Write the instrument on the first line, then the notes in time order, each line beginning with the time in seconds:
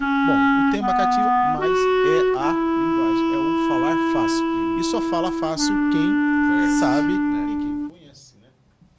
clarinet
0.00 C#4
0.79 B3
1.58 F#4
2.38 E4
5.54 D4